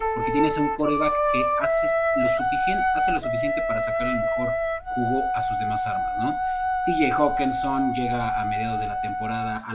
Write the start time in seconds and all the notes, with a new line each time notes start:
0.00 A4
0.81 D5
1.60 E5
2.38 F#5
3.21 E5
4.79 F#5